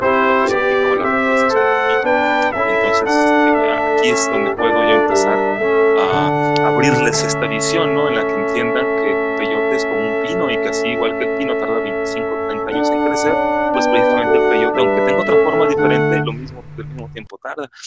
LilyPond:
<<
  \new Staff \with { instrumentName = "trumpet" } { \time 4/4 \tempo 4 = 118 c''4 d''4 e''4 fis''4 | g''4 e''4 fis''4 e''4~ | e''4 d''4 e''2 | fis''2 e''2~ |
e''1~ | e''1~ | e''4 fis''2 g''4 | fis''4 e''2 fis''4 | }
  \new Staff \with { instrumentName = "horn" } { \time 4/4 g'2 c''2 | b'4 a'2.~ | a'8 g'8 f'4 ais'4 a'4~ | a'1~ |
a'1~ | a'1~ | a'2. b'4 | fis'4 b'4 a'2 | }
  \new Staff \with { instrumentName = "trombone" } { \time 4/4 e'4 g'2 a'4 | d'4 e'4 d'2 | cis'4 d'2 cis'4 | d'2 cis'2~ |
cis'1~ | cis'1~ | cis'4 d'2.~ | d'2 cis'4 a4 | }
  \new Staff \with { instrumentName = "tuba" } { \time 4/4 c'4 b4 c'4 a4 | b4 cis'4 d'4 a4~ | a4 ais8 a8 g4 a4 | d2 a2~ |
a1~ | a1~ | a4 d'4 cis'4 b4 | a4 g4 a4 d4 | }
>>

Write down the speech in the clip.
lo que significaba la reforestación de un pino. Y entonces dije, ah, aquí es donde puedo yo empezar a abrirles esta visión, ¿no? En la que entiendan que el peyote es como un pino y que así igual que el pino tarda 25, 30 años en crecer, pues precisamente el peyote, aunque tenga otra forma diferente, lo mismo, del mismo tiempo tarda.